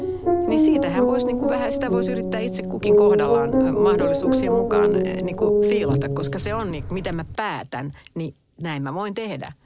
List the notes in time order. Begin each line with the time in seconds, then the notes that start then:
0.00 F#4
0.26 F4
0.49 D#4
0.72 C#4
0.95 B3
1.40 C#4
1.87 F#3
2.83 G#3
3.27 A#3
3.52 C4
3.73 G#3
3.98 C#4
4.24 C4
4.46 A#3
4.69 G#3
4.92 F#3
5.39 G#3
5.88 C#3